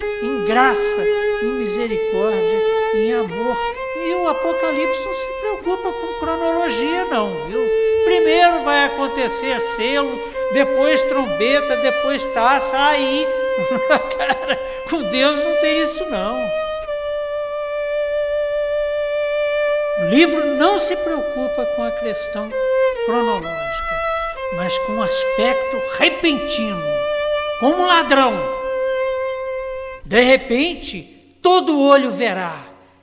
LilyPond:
\new Staff \with { instrumentName = "violin" } { \time 4/4 \tempo 4 = 64 gis'2 a'4. ais'8 | c''2 ais'2 | a'4 ais'2 c''4 | d''4 c''2. |
d''4 dis''4 d''2~ | d''1 | c''8 ais'8 e''4 c''2 | d''2 c''2 | }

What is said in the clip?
em graça, em misericórdia, em amor. E o Apocalipse não se preocupa com cronologia, não, viu? Primeiro vai acontecer selo, depois trombeta, depois taça, aí, cara, com Deus não tem isso, não. O livro não se preocupa com a questão cronológica, mas com um aspecto repentino, como um ladrão. De repente, todo olho verá,